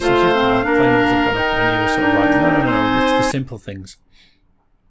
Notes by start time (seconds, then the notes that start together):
0.00 A3 F4 C5 F5
0.34 C4
0.63 A#3 D4 A#4
1.33 D#4 G5
2.00 D4
2.65 C4 C5 G#5